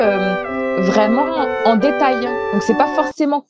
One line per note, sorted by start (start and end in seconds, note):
0.00 0.47 B3
0.00 1.33 G4
0.00 0.46 D5
0.00 0.44 G5
0.44 1.34 C4
0.44 1.79 C5
0.44 1.32 E5
1.34 1.57 B3
1.34 1.78 A4
1.34 1.80 F#5
1.57 1.79 A3
1.78 2.23 B3
1.78 2.67 G4
1.78 2.23 D5
1.78 2.24 G5
2.23 2.67 C#4
2.23 2.67 A4
2.23 3.11 A5
2.67 3.11 D4
2.67 3.11 F#4
2.67 2.91 D5
2.91 3.11 C5